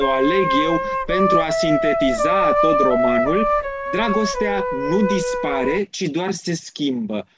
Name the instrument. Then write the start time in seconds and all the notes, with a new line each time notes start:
flute
0.00 C5
1.07 D5
1.46 E5
2.18 D5
2.89 E5
3.25 D5
3.62 C#5
4.34 B4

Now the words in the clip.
o aleg eu pentru a sintetiza tot romanul, Dragostea nu dispare, ci doar se schimbă.